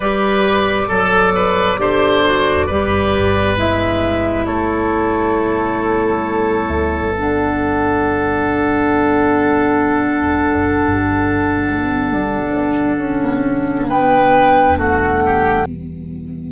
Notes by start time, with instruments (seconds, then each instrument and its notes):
0.00 bassoon G3, clarinet G4, oboe B4, flute D5
0.88 bassoon F#3, oboe A4, clarinet A4
1.35 oboe B4
1.78 bassoon D3, clarinet G4, oboe C5
2.25 clarinet F#4
2.66 bassoon G3, clarinet G4, oboe B4
3.56 bassoon G#3, clarinet E4, flute E5
4.46 bassoon A3, oboe A4, flute C#5
7.14 bassoon D3, clarinet D4, flute F#5
12.11 bassoon D4
12.98 bassoon C#4
13.88 bassoon B3, oboe B4, flute G5
14.76 bassoon A3, oboe F#4, flute F#5
15.25 oboe G4